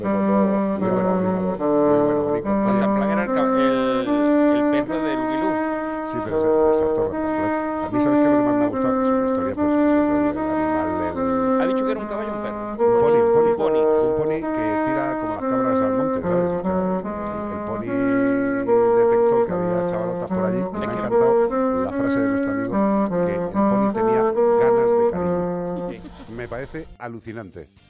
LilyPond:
\new Staff \with { instrumentName = "bassoon" } { \time 4/4 \tempo 4 = 74 g4 fis4 d4 g4 | c'4 d'4 dis'4.~ dis'16 dis16~ | dis8. dis'4 d'4 c'4 d'16~ | d'8. dis'4 c'4 gis4 ais16~ |
ais8. dis4 dis'4~ dis'16 c'4 | f8 fis8 gis4 cis'4 ais4 | f4 fis8 gis8 ais8 c'8 cis'4 | g8 f8 g8 a8 ais4 f4 | }